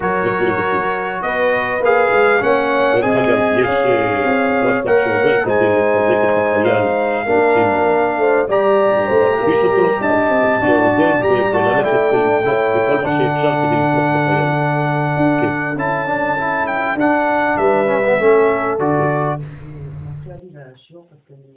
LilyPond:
<<
  \new Staff \with { instrumentName = "trumpet" } { \time 4/4 \tempo 4 = 99 cis''2 dis''4 f''4 | fis''4 gis''4 f''2 | fis''4 gis''2 f''4~ | f''2 ais''2~ |
ais''8 a''2 ais''8 a''8 g''8~ | g''4. fis''2~ fis''8~ | fis''2 a''4. g''8 | fis''4 e''2 d''4 | }
  \new Staff \with { instrumentName = "horn" } { \time 4/4 ais'2 b'2 | cis''4 dis''4 cis''2~ | cis''4 c''2. | ais'4. c''8 d''4 c''8 ais'8~ |
ais'8 dis''4 d''2~ d''8~ | d''8 cis''4 a'2~ a'8~ | a'1~ | a'4 b'4 a'2 | }
  \new Staff \with { instrumentName = "trombone" } { \time 4/4 fis'2. gis'4 | cis'4 gis'2. | ais'4 dis'2. | d'2 g'2~ |
g'4. fis'4 g'8 fis'8 e'8 | d'8 e'4 d'2~ d'8~ | d'2 e'8 d'8 e'4 | d'4. cis'16 b16 cis'4 fis'4 | }
  \new Staff \with { instrumentName = "tuba" } { \time 4/4 fis2 b4 ais8 gis8 | ais4 c'4 cis'4 c'4 | ais4 gis2. | ais4. a8 g4 a8 ais8 |
g8 d'8 c'8 d'4 g4 a8~ | a4. d2~ d8~ | d4 d'4 cis'2 | d'4 g4 a4 d4 | }
>>